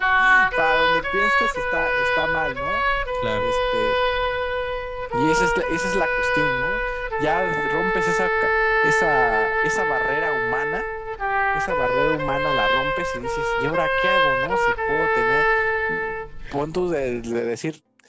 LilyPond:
\new Staff \with { instrumentName = "oboe" } { \time 4/4 \tempo 4 = 118 fis'4 b'4 cis''4 b'4~ | b'4 cis''4 b'2~ | b'2 ais'4 b'4~ | b'2 a'2~ |
a'1~ | a'2 g'4 b'4 | c''2 ais'4 c''4~ | c''8 ais'8 a'2. | }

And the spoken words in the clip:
para donde pienses está, está mal, ¿no? Claro. Este, y esa es, la, esa es la cuestión, ¿no? Ya rompes esa, esa, esa barrera humana esa barrera humana la rompes y dices, ¿y ahora qué hago, no? Si puedo tener, mm, puntos de, de decir,